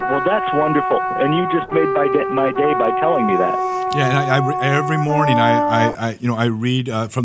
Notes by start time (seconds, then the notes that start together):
0.00 F#4
1.71 G4
2.54 F#4
5.07 D4